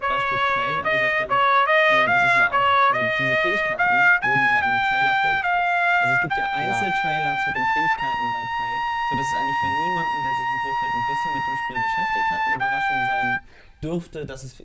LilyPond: \new Staff \with { instrumentName = "trumpet" } { \time 4/4 \tempo 4 = 143 cis''2 dis''4 cis''4 | dis''4 f''4 cis''4 dis''4~ | dis''4 f''4 gis''4 g''4~ | g''4 f''2 g''4~ |
g''2 a''4 ais''4~ | ais''1~ | ais''1 | a''2 g''2 | }